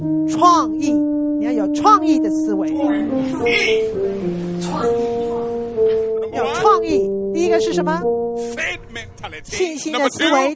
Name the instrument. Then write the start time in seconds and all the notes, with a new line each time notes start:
tuba
0.00 D#4
0.84 D4
1.96 D#4
2.79 D4
3.09 C4
3.39 A#3
3.64 A3
3.93 G3
4.21 F3
4.80 A#3
5.74 A3
6.34 A#3
6.59 A3
6.88 G3
7.44 A3
7.71 F3
8.00 A#3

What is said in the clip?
创意。你要有创意的思维。创意。有创意。第一个是什么？Faith mentality. 信心的思维。